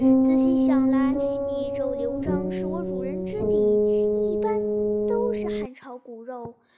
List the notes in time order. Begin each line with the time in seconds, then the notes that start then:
0.00 C4
1.11 C#4
2.25 F#3
3.40 G#3